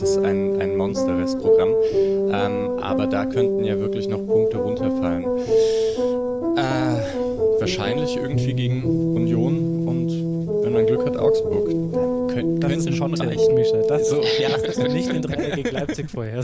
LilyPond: \new Staff \with { instrumentName = "tuba" } { \time 4/4 \tempo 4 = 126 g2 c'4 a4 | g4 b4 c'4 g4~ | g4 a8 b8 c'4 b8 a8~ | a8 b4 e'8 dis'8 cis'8 b8 a8 |
fis8 b4 b,4 e4.~ | e2 gis8 a8 b8 a8 | gis8 e8 b4 e2 | a2. b4 | }